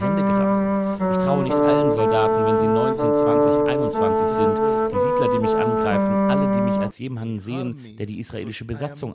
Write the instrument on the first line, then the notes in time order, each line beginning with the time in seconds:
bassoon
0.00 G3
0.99 F#3
1.47 D3
1.96 A3
2.96 D3
3.92 A3
4.91 B3
5.41 A3
5.89 G3